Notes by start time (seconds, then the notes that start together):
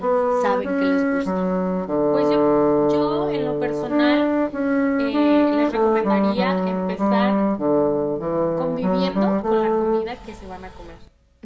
0.00 B3
0.62 C#4
1.25 F#3
1.86 D3
3.88 D4
4.52 C#4
5.11 D4
5.72 A3
6.03 G3
6.35 F#3
6.97 G3
7.57 D3
8.19 E3
8.81 F#3
9.14 G3
9.42 A3